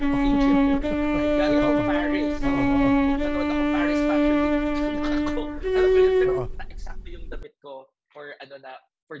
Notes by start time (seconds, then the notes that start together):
0.00 C#4
0.82 D4
2.41 C#4
3.18 D4
5.63 F#4